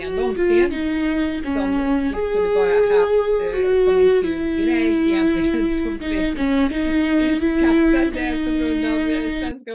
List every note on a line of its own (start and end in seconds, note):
0.00 0.35 F#4
0.36 0.70 F4
0.70 1.41 D#4
1.44 2.12 C#4
2.12 3.53 G#4
3.53 4.23 F#4
4.23 6.00 E4
6.00 6.35 D#4
6.37 6.70 C#4
6.70 7.40 D#4
7.40 8.10 E4
8.14 9.51 D#4